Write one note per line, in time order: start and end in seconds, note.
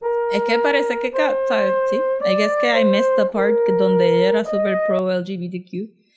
0.02 1.13 A#4
1.13 2.20 C5
2.20 2.73 D5
2.73 3.29 C5
3.35 4.44 A#4
4.44 4.99 D#5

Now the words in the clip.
es que parece que. Sí, I guess que I missed the part donde ella era super pro LGBTQ.